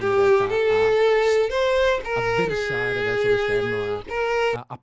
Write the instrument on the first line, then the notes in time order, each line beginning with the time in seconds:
violin
0.00 G4
0.49 A4
1.49 C5
2.04 A#4
2.49 G#4
4.09 A#4